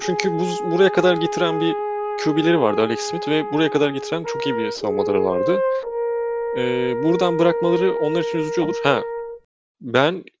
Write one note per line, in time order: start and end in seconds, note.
0.00 4.23 G#4
4.23 4.76 A#4
4.81 5.29 G#4
5.29 5.82 C5
5.83 9.41 A#4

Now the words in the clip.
Çünkü bu, buraya kadar getiren bir QB'leri vardı Alex Smith ve buraya kadar getiren çok iyi bir savunmaları vardı. Ee, buradan bırakmaları onlar için üzücü olur. Ha, ben